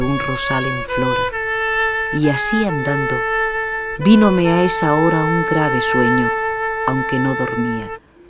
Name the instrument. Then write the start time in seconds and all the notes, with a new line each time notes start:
oboe
0.00 C#5
0.88 B4
1.31 A4
2.22 G#4
2.67 A4
4.00 B4
4.43 A4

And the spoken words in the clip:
un rosal enflora. Y así andando, vínome a esa hora un grave sueño, aunque no dormía,